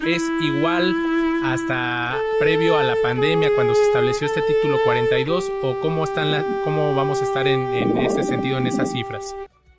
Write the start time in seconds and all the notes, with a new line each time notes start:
0.00 E4
2.11 A4
3.16 G#4
4.21 A4
5.27 G4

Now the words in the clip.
es igual hasta previo a la pandemia cuando se estableció este título 42 o cómo están la, cómo vamos a estar en, en ese sentido en esas cifras